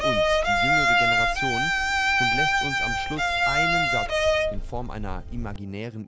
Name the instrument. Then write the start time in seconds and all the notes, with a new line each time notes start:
violin
0.00 D#5
0.44 F5
1.35 G5
3.17 F5
4.09 D#5